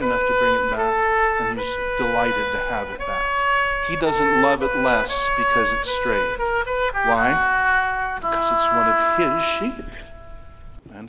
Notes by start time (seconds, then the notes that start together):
0.00 B4
0.77 A4
1.56 B4
2.99 C#5
4.05 A4
4.60 B4
5.08 C#5
5.86 B4
6.38 A#4
6.66 B4
6.93 G4
7.16 F#4
8.21 E4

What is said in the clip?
enough to bring it back, and he's delighted to have it back. He doesn't love it less because it strayed. Why? Because it's one of his sheep. And